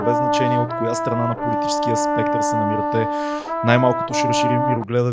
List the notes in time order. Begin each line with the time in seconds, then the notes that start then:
0.00 D4
0.68 E4
1.37 D4
3.46 E4
4.10 D4